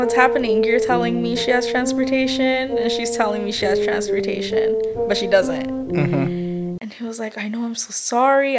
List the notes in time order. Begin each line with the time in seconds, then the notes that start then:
0.01 A#3
0.44 A3
0.89 F3
1.35 A#3
1.80 C4
2.69 A#3
3.61 G#3
4.06 G3
4.50 A3
4.95 A#3
5.41 C4
5.87 F3